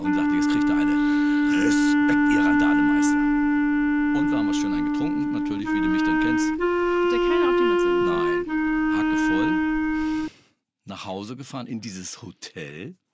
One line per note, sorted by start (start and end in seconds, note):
0.00 5.62 D4
5.62 6.56 D#4
6.57 8.45 F4
8.45 10.28 D#4